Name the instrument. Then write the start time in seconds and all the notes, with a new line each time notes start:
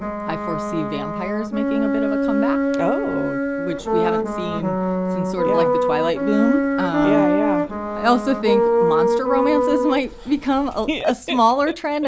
bassoon
0.00 G#3
1.50 C#4
3.85 A3
4.22 G#3
4.61 F#3
5.35 B3
6.13 C#4
6.91 D4
7.69 G#3
8.44 A#3
9.22 B3